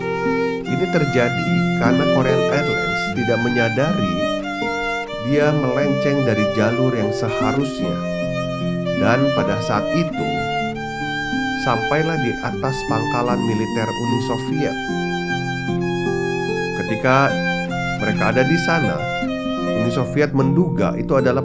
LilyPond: \new Staff \with { instrumentName = "violin" } { \time 4/4 \tempo 4 = 95 ais'4 f''2 d''8 dis''8 | f''4 g''4 dis''4 f''4 | d''2.~ d''8 dis''16 f''16 | dis''2 d''4 dis''4 |
f''4 g''2. | a''4 ais''2 g''4~ | g''4 gis''2 g''4 | f''8 g''16 gis''16 g''4 f''8 dis''4. | }